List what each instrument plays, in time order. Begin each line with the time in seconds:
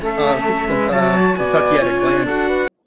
0.00 cello A3, viola C#4, flute A4, trumpet E5
0.68 cello G#3, flute B4
0.91 cello F#3, viola F#4, flute C#5, trumpet A5
1.35 cello B3, flute D5, trumpet G#5
1.79 cello C#4, viola F4, flute C#5
1.99 cello D4
2.25 viola F#4, flute A4, trumpet F#5
2.47 flute B4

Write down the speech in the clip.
uh, this uh, Kentucky at a glance.